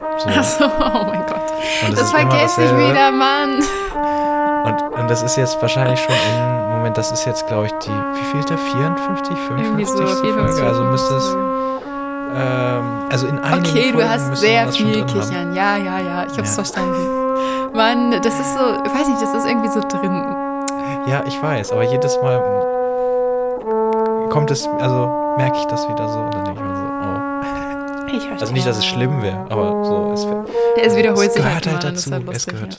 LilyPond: \new Staff \with { instrumentName = "trombone" } { \time 4/4 \tempo 4 = 61 dis'2 f'4 g'4 | d'4 dis'2. | cis'2 c'2 | cis'1~ |
cis'4 c'4 cis'2~ | cis'2 b2 | a4 d'2 cis'4~ | cis'4 fis4 gis4 ais4 | }